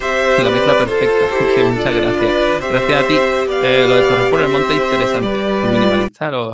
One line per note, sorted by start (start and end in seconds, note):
0.00 0.87 C4
0.00 0.84 G4
0.00 0.43 C5
0.00 0.43 E5
0.43 0.86 B4
0.43 0.85 D5
0.85 1.31 F4
0.85 2.16 A4
0.85 1.30 A4
0.85 1.72 C5
1.30 1.73 E4
1.30 1.73 G4
1.73 2.60 D4
1.73 2.61 F4
1.73 2.60 D5
2.17 2.59 B4
2.59 3.45 C4
2.59 5.64 G4
2.59 3.46 C5
2.59 3.47 E5
3.45 4.32 B3
3.45 4.34 D5
3.45 4.32 F5
4.32 5.20 C4
4.32 5.22 C5
4.32 5.19 E5
5.20 6.07 G3
5.20 6.09 B4
5.20 6.09 D5
5.64 6.08 F4